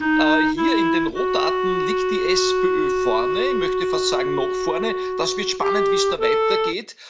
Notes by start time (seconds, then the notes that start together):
0.00 D#4
0.54 E4
1.12 F#4
5.60 G4
6.18 A4